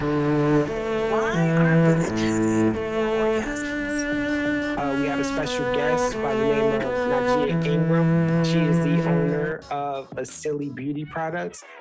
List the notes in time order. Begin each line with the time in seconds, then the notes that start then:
0.00 D3
0.67 A3
1.33 E3
2.08 A2
2.74 A3
3.44 D4
4.78 C#4
5.43 B3
6.12 A3
6.83 B3
7.48 E3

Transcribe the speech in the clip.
Why aren't women having more orgasms? Uh, we have a special guest by the name of Najiyyah Ingram. She is the owner of Asili Beauty Products,